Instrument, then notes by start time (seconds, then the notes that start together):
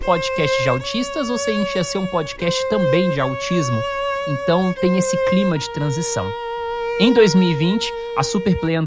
violin
0.01 C5
0.80 C#5
2.39 C5
3.18 C#5
4.75 C5
5.53 A#4